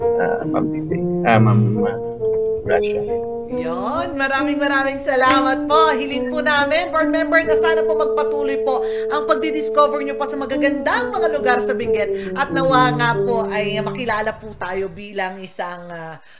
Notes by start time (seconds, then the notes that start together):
0.00 A#3
0.41 D#3
0.89 F3
1.31 A#2
1.75 A#3
2.19 A3
2.64 G#3
3.07 A#3
3.50 B3
3.94 C#4
4.37 D4
4.81 C#4
5.27 D4
5.70 A3
6.11 B3
6.57 C#4
6.98 D4
7.45 A3
10.51 D4
10.72 C#4
10.94 B3
11.15 A3
11.37 G#3
11.83 A3
12.05 G3
12.24 F#3
12.49 E3
12.67 D3
13.12 G3